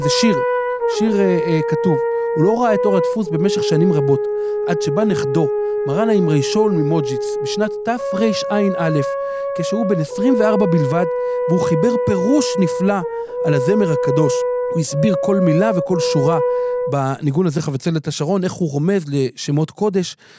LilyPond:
\new Staff \with { instrumentName = "horn" } { \time 4/4 \tempo 4 = 113 b'4. ais'16 gis'16 ais'2~ | ais'4 b'4 gis'2~ | gis'1~ | gis'2. cis''4~ |
cis''2. b'4~ | b'1~ | b'8 ais'8 b'2. | cis''2 b'2 | }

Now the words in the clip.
זה שיר, שיר אה, אה, כתוב. הוא לא ראה את אור הדפוס במשך שנים רבות, עד שבא נכדו, מרן האמרי שול ממוג'יץ, בשנת תרע"א, כשהוא בן 24 בלבד, והוא חיבר פירוש נפלא על הזמר הקדוש. הוא הסביר כל מילה וכל שורה בניגון הזה חבצלת השרון, איך הוא רומז לשמות קודש,